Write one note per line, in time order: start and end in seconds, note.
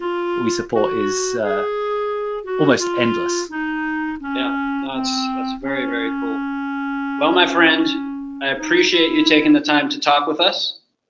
0.00 0.67 F4
0.72 1.40 F#4
1.40 2.44 G#4
2.44 2.77 F#4
2.77 3.47 F4
3.48 4.18 D#4
4.20 4.89 C#4
4.90 5.59 C4
5.60 8.56 C#4
8.56 8.89 D#4
8.89 9.58 E4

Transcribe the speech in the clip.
we support is uh, almost endless. Yeah, that's that's very very cool. Well, my friend, I appreciate you taking the time to talk with us.